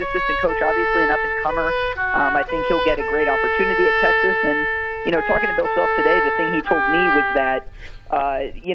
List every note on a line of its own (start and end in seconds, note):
0.00 0.47 C#5
0.47 1.47 A4
1.48 1.95 B4
1.95 2.45 F#4
2.47 2.97 B4
2.98 5.10 A4
5.13 5.62 G#4
5.62 6.62 A4
6.65 7.65 G4